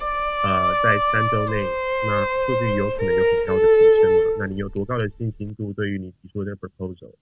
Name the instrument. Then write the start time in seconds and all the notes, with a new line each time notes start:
viola
0.00 D5
1.47 C5
2.98 A#4
3.45 A4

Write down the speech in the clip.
呃，在三周内，那数据有可能有很高的提升嘛？那你有多高的信心度对于你提出的这个 proposal？